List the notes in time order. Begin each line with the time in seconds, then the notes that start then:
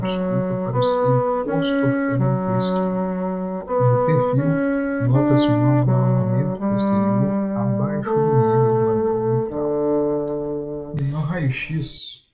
0.00 F#3
0.72 B3
1.45 C#4
2.18 F#3
3.66 B3
4.35 C#4
5.12 D4
5.85 F#3
6.58 G3
8.04 A3
9.49 D3